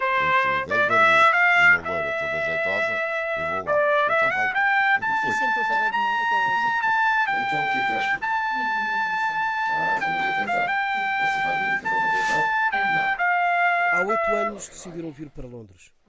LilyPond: \new Staff \with { instrumentName = "trumpet" } { \time 4/4 \tempo 4 = 132 c''4. d''8 e''4 f''4 | e''1 | d''4 e''8 fis''8 g''4 a''4~ | a''4 ais''2 a''4 |
g''2 a''2~ | a''2 g''4 f''8 g''8~ | g''2 a''2 | g''4 f''2 e''4 | }